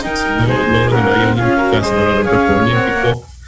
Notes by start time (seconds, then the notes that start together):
0.00 D#4 A#4 G5
0.46 G#3 C5 G#5
0.90 A#3 C#4 A#4 F#5
1.13 C4 D#4
1.35 C#4 F4 G#4 F5
1.57 F#4 A#4
1.78 G#3 G#4 C5 D#5
2.23 C#4 C#5 F5
2.68 C4 A#4 F#5
2.93 A#3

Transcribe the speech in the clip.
Si, no logra una medalla olímpica, si no logra un récord olímpico,